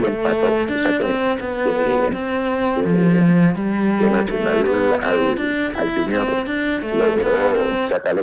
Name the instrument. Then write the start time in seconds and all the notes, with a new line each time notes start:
cello
0.00 A3
0.68 D4
1.01 C4
1.40 B3
2.12 C4
2.83 F3
3.55 G3
4.29 A3
4.66 B3
5.02 C4
5.37 D4
5.74 E4
6.11 C4
6.46 D4
6.81 A3
7.22 B3
7.55 C4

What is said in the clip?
le empató. O sea que, que, que, Nacional al, al Junior logró sacarle